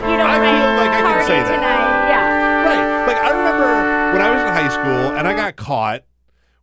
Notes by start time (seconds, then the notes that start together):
0.00 A3 E4 A4 C5
1.10 B3 D4 B4
1.62 C4 G4
2.21 D4 A4
3.27 F#4
5.21 G#4